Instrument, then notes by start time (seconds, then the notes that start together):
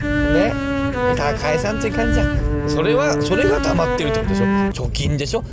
cello
0.01 D4
0.49 C#4
0.93 B3
1.18 A3
1.40 B3
1.67 C#4
1.90 D4
2.39 D3
3.31 D4
3.54 C#4
3.77 B3
4.00 A3
4.25 G3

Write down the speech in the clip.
ね返さんといかんじゃそれはそれが溜まってるってことでしょ？貯金でしょ？